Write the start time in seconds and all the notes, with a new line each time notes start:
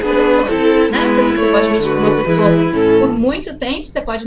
0.00 B3 D4 G#4 B4
0.47 C4 E4 A4
0.90 G#3 B3 E4 B4
1.36 A3 C#5
1.79 D3 F#4 B4
2.02 G#3
2.18 F#3
2.25 E3 G#3 E4
2.72 A2 C#4 A4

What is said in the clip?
seleciona, né? Porque você pode mentir para uma pessoa por muito tempo, você pode